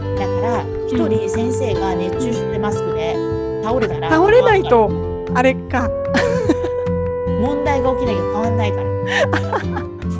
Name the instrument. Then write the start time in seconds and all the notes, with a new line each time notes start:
horn
0.00 B4
0.63 A4
5.76 C#5
6.37 B4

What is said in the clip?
だから一人先生が熱中症でマスクで倒れたら倒れないとあれか。問題が起きなきゃ変わんないから。本